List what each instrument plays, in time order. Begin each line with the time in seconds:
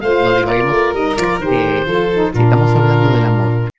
0.00 tuba A3, saxophone F4, violin C5, oboe F5
0.45 tuba A#3, violin A#4, oboe D5
0.70 tuba A3
0.93 tuba G3, saxophone D#4, oboe D#5
1.16 tuba F3, saxophone F4, oboe D5
1.38 tuba D#3, saxophone G4, oboe C5
1.85 tuba F3, saxophone F4, violin A4
2.13 saxophone D#4
2.33 tuba A#2, saxophone D4, violin F4, oboe A#4